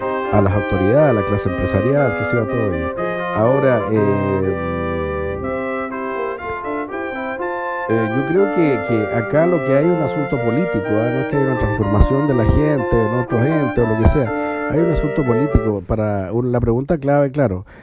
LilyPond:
<<
  \new Staff \with { instrumentName = "trumpet" } { \time 4/4 \tempo 4 = 122 c''4 g''4 d''4 dis''4 | f''4 dis''8 d''8 dis''4 d''4 | c''4 d''2 e''4 | c''4 f''8 e''8 g''4 a''4 |
g''4 f''2 e''4 | f''2 g''4 a''4 | ais''2 a''4 g''4 | a''8 g''8 f''4 e''2 | }
  \new Staff \with { instrumentName = "horn" } { \time 4/4 g'4 c''4 b'4 c''4 | d''4 c''2 b'4 | g'4 b'2 c''4 | g'4 a'4 c''2~ |
c''4 d''2 c''4~ | c''4 d''4 dis''8 d''8 c''4 | d''4 c''2 d''4 | e''4 d''2 cis''4 | }
  \new Staff \with { instrumentName = "trombone" } { \time 4/4 dis'8 f'8 g'2. | gis'8. g'4~ g'16 gis'8 f'8 d'8 dis'16 f'16 | dis'4 g'2. | e'4 f'4 g'8 e'8 f'4~ |
f'8 g'8 a'4 g'2 | a'4 ais'2 a'8 g'8 | f'4 g'4 f'4 g'8 f'8 | e'4 a'4 ais'4 a'8 g'8 | }
  \new Staff \with { instrumentName = "tuba" } { \time 4/4 c'8 d'8 dis'8 f'8 g'4 c'4 | b4 c'4 f4 g4 | c4 g2 c'4~ | c'8 ais8 a8 d'8 e'8 c'8 f'4 |
e'4 d'8 c'8 ais8 g8 c'4 | f4 ais4 dis'2 | d'4 e'4 f'4 e'8 d'8 | cis'4 d'4 g4 a4 | }
>>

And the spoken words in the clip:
a las autoridades, a la clase empresarial, que se va todo ello. Ahora, eh, eh, yo creo que, que, acá lo que hay es un asunto político, ¿ah? no es que haya una transformación de la gente en otro gente o lo que sea, hay un asunto político. Para la pregunta clave, claro,